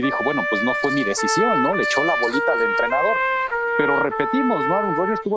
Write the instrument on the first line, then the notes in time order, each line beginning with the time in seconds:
trumpet
0.02 D5
1.17 A4
1.72 D5
2.32 A#4
2.90 C5
3.51 A#4
4.10 A4